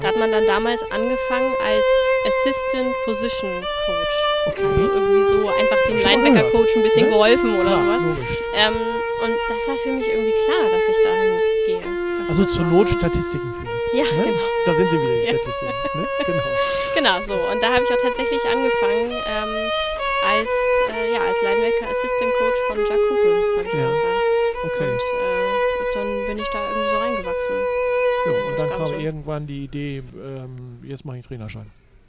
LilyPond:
\new Staff \with { instrumentName = "violin" } { \time 4/4 \tempo 4 = 66 a'4 c''2. | d''4 g'4 c''8 ais'8 a'4 | f'4 ais'2 a'4~ | a'4 f'2 ais'4~ |
ais'4 cis''2 b'4 | ais'4 dis''4 cis''8 b'8 ais'4 | b'4 gis'4 ais'4 b'4~ | b'4 cis''4 b'2 | }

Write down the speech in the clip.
Da hat man dann damals angefangen als Assistant Position Coach. Okay. Also irgendwie so einfach dem Linebacker-Coach ein bisschen Ne? geholfen oder Klar, sowas. logisch. Ähm, und das war für mich irgendwie klar, dass ich dahin gehe. Also zur. Not Statistiken führen. Ja, ne? genau. Da sind sie wieder, die Ja. Statistiken. Ne? Genau. Genau, so. Und da habe ich auch tatsächlich angefangen ähm, als, äh, ja, als Linebacker Assistant Coach von Jack Huke habe ich Ja, angefangen. Okay. Und äh, dann bin ich da irgendwie so reingewachsen. ja, und dann kam Ganze. irgendwann die Idee, ähm, jetzt mache ich einen Trainerschein.